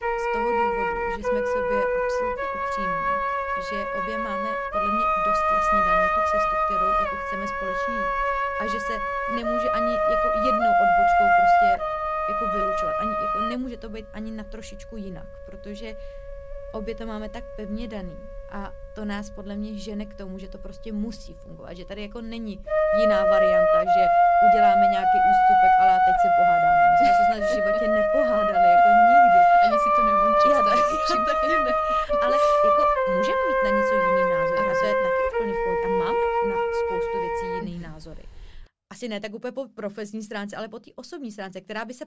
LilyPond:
\new Staff \with { instrumentName = "flute" } { \time 4/4 \tempo 4 = 51 ais'4 b'4 cis''2 | dis''2 cis''2 | dis''4 f''4 dis''4. cis''8~ | cis''1~ |
cis''2.~ cis''16 dis''8.~ | dis''16 f''4 fis''4 f''4 dis''8.~ | dis''16 f''4 d''4 dis''4 d''8. | c''2 ais'2 | }